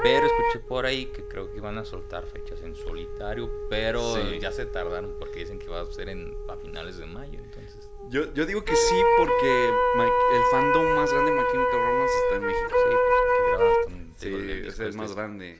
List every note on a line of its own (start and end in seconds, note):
0.00 0.57 A#4
0.57 8.65 G#4
8.67 9.25 A#4
9.26 12.40 B4
12.40 12.69 A#4
12.71 13.58 B4
13.58 13.86 A#4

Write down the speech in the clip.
Pero escuché por ahí que creo que iban a soltar fechas en solitario, pero Sí. ya se tardaron porque dicen que va a ser en, a finales de mayo, entonces... Yo, yo digo que sí, porque My- el fandom más grande de My Chemical Romance está en México. Sí, pues aquí graban hasta un... Sí, más grande.